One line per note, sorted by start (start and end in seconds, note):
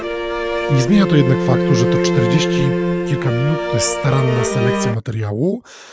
0.00 0.87 A#3
0.00 4.07 F4
0.00 0.88 A#4
0.00 0.88 D5
0.87 3.23 F3
0.87 3.22 A4
0.87 3.26 C5
3.22 4.10 A#3
3.22 4.94 A#4
3.22 4.07 D5
4.07 4.50 A3
4.07 4.94 G4
4.07 4.92 D#5
4.50 4.93 G3